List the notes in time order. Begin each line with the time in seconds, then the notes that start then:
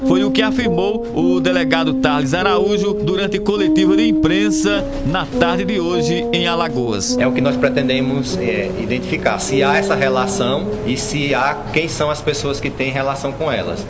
0.00 C4
0.61 A#3
1.18 C4
2.39 G#3
3.56 D#4
4.72 C#4
5.32 B3
5.90 A#3
7.07 B3
8.30 F#3
9.47 G3
10.62 G#3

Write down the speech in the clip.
Foi o que afirmou o delegado Tarles Araújo durante coletiva de imprensa na tarde de hoje em Alagoas. É o que nós pretendemos é, identificar se há essa relação e se há quem são as pessoas que têm relação com elas.